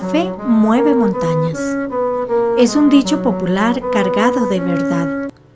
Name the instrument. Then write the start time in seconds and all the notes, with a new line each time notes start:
bassoon
0.00 F#3
0.36 G#3
0.75 A#3
1.12 B3
1.52 C#4
1.89 B3
2.27 A#3
2.65 G#3
3.03 F#3
3.80 B3
4.55 C#4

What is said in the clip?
fe mueve montañas es un dicho popular cargado de verdad.